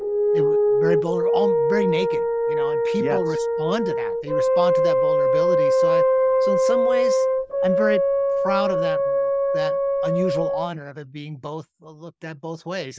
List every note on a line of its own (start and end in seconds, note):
0.00 1.05 G#4
1.05 4.26 A#4
4.26 7.48 C5
7.50 10.70 C#5